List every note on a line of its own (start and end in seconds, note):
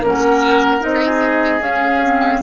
0.00 0.80 A#3
0.00 0.80 C#4
0.00 1.04 A#4
0.00 0.83 F#5
0.80 1.60 C4
0.80 1.60 D#4
0.80 1.62 D#5
1.05 2.41 G#4
1.60 2.40 C#4
1.60 2.01 C#4
1.60 2.41 F5
2.03 2.41 C4